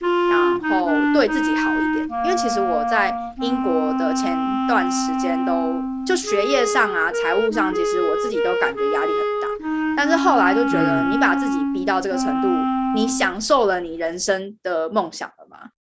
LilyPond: \new Staff \with { instrumentName = "clarinet" } { \time 4/4 \tempo 4 = 144 f'4. dis'8 d'4 dis'4~ | dis'4 ais2. | c'1~ | c'2. gis'4~ |
gis'4 ais'4 dis'8 gis'4. | ais'4 gis'2 dis'4 | cis'1~ | cis'4 c'2. | }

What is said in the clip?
然后对自己好一点。因为其实我在英国的前段时间都就学业上啊、财务上，其实我自己都感觉压力很大。但是后来就觉得，嗯你把自己逼到这个程度，你享受了你人生的梦想了吗？